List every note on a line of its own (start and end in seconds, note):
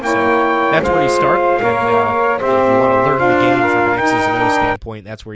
0.00 0.80 A#3
0.00 0.79 E4
0.00 0.82 C#5
0.00 0.82 G5
0.81 1.60 G#3
0.81 1.61 F4
0.81 1.61 C5
0.81 2.41 F5
1.61 2.41 A#3
1.61 2.40 A#4
1.61 2.39 C#5
2.39 3.19 C4
2.39 3.16 G4
2.39 3.57 C5
2.39 3.18 E5
3.16 3.97 D4
3.16 3.95 F4
3.16 3.97 F5
3.60 4.76 A#4
3.97 4.76 D#4
3.97 4.36 D#4
3.97 4.76 G5
4.36 4.75 D4